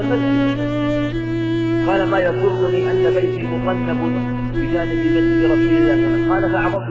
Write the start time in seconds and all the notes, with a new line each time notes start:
0.00 C#4
0.56 D4
1.12 E4
2.26 F#4
3.41 B3
4.53 E4